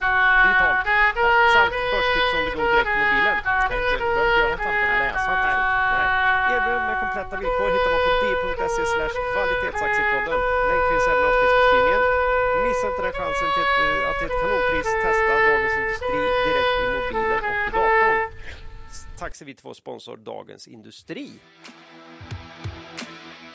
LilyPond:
\new Staff \with { instrumentName = "oboe" } { \time 4/4 \tempo 4 = 105 fis'4. gis'8 ais'4 b'4~ | b'8 ais'8 gis'4 fis'8 b'8 ais'4 | gis'4 fis'2.~ | fis'4 b'2 ais'4 |
b'4 gis'4 b'2~ | b'2. cis''4~ | cis''4 b'4 a'2 | b'2 a'8 gis'8 a'4 | }